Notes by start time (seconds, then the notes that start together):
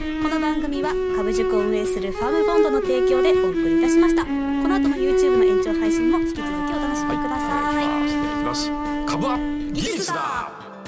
0.00 D#4
0.73 F#4
2.14 G#4
2.82 F#4
3.53 E4
4.26 C#4
4.96 F#4
5.65 E4
6.36 D4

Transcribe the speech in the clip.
この番組は株塾を運営するファームボンドの提供でお送りいたしました。この後の YouTube の延長配信も引き続きお楽しみください、はい、いではきます。株は技術だ